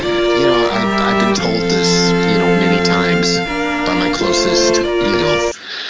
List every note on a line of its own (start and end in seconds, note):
0.00 0.70 A#3
0.00 0.69 F4
0.00 1.39 A#4
0.00 0.70 D5
0.70 1.37 G3
0.70 1.38 G4
0.70 1.35 E5
1.35 3.44 F3
1.35 3.45 C4
1.35 3.46 A4
1.35 4.80 F5
3.46 4.17 A#3
3.46 4.17 D4
3.46 4.15 A#4
4.18 4.84 A3
4.18 5.52 F4
4.18 4.84 C5
4.82 5.52 A#3
4.82 5.52 A#4
4.82 5.51 D5